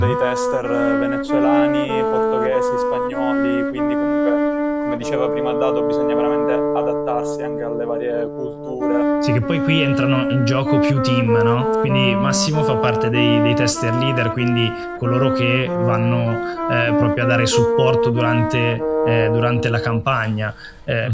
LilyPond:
\new Staff \with { instrumentName = "bassoon" } { \time 4/4 \tempo 4 = 96 b4 cis'4 d'4 a4 | b4 cis'4 d'2 | d1~ | d2 d'4 cis'4~ |
cis'4 d'8 c'8 ais8 a8 g4 | a4 d'4 e'4 f'4 | c'4 f4 f'8 e'8 d'8 c'8 | ais4 dis'4 dis2 | }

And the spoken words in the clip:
dei tester venezuelani, portoghesi, spagnoli, quindi comunque come diceva prima Dato, bisogna veramente adattarsi anche alle varie culture. Sì, che poi qui entrano in gioco più team, no? Quindi Massimo fa parte dei, dei tester leader, quindi coloro che vanno eh, proprio a dare supporto durante eh, durante la campagna. Eh, uh-huh.